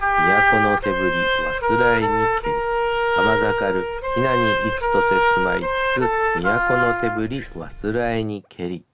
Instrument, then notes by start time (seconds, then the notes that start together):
oboe
0.00 G4
0.82 C5
1.61 A#4
2.00 A4
2.43 A#4
4.02 C5
4.81 A#4
5.61 C5
6.00 A4
6.43 F4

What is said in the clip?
都の手振り忘らえにけり。甘盛るひなにいつとせ住まいつつ、都の手振り忘らえにけり。